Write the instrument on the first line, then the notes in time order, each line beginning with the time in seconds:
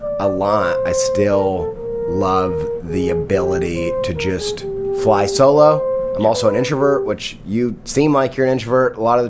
horn
0.00 D5
0.44 C5
1.30 A#4
1.55 A4
1.75 A#4
2.85 G#4
3.27 G4
3.74 C5
4.14 A#4
4.37 G#4
4.59 G4
5.44 C5
6.30 B4
6.74 G4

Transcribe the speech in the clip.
a lot, I still love the ability to just fly solo. I'm also an introvert, which you seem like you're an introvert a lot of the